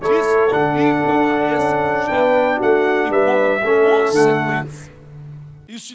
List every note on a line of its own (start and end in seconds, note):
0.00 0.52 A3
0.00 0.50 E4
0.00 2.09 A4
0.00 0.52 C#5
0.50 1.04 D3
0.50 3.60 D4
0.50 2.07 F#5
1.06 1.56 D4
1.56 2.08 C#4
2.07 2.61 B3
2.07 2.57 B4
2.07 2.59 G5
2.57 3.09 A3
2.57 3.09 F#4
2.57 3.12 F#5
3.09 3.61 G3
3.09 3.62 B4
3.09 4.14 E5
3.62 4.10 A3
3.62 4.14 C#4
3.62 4.67 A4
4.10 4.62 D3
4.10 4.66 A3
4.10 4.66 F#5